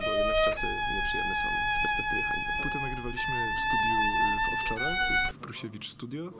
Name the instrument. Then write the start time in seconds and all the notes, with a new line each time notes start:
violin
0.00 D#5
0.56 G#5
3.15 A5
4.76 F#5